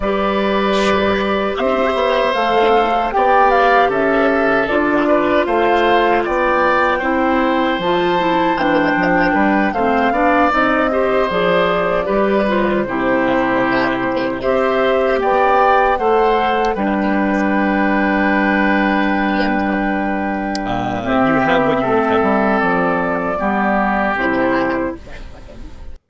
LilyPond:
<<
  \new Staff \with { instrumentName = "flute" } { \time 4/4 \tempo 4 = 77 d''2 e''4 f''4 | g''8 f''8 e''4 d''4 f''4 | g''2 a''4 g''4~ | g''8 f''4 dis''4 d''4. |
c''2~ c''8 e''4 g''8~ | g''8 fis''4 g''2~ g''8~ | g''2. e''4~ | e''4 d''2 c''4 | }
  \new Staff \with { instrumentName = "oboe" } { \time 4/4 b'2 c''2 | d''4 a'4. b'8 c''4 | d''4 c''2. | b'8 c''8 d''4 c''4. b'8~ |
b'8 g'2 c''4 d''8~ | d''8 c''4 b'2~ b'8~ | b'2. g'4 | a'2 g'2 | }
  \new Staff \with { instrumentName = "clarinet" } { \time 4/4 g'2. a'4 | g'2 f'2~ | f'4 e'4 f'8 e'8 d'4~ | d'8 c'8 d'8 dis'8 g'8 gis'4 g'8 |
f'8 e'2 g'4.~ | g'8 a'4 d'2~ d'8~ | d'2. c'4~ | c'2 b4 e'4 | }
  \new Staff \with { instrumentName = "bassoon" } { \time 4/4 g2 c'8 b8 a4 | b4 cis'4 d'4 a4 | b4 c'4 f4 e8 f8 | g8 a8 b8 c'4 f4 g8~ |
g8 c2 c'4 b8~ | b8 a4 g2~ g8~ | g2. c'8 b8 | a8 g8 f4 g4 c4 | }
>>